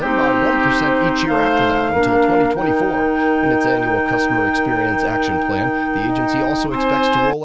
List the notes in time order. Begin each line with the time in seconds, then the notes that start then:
0.00 C4 D#4 G4 C5
1.27 A3 C5 F5
1.91 A#3 D4 A#4
2.55 D#3 D#4 G5
6.07 D#4
6.70 C4 C5 G#5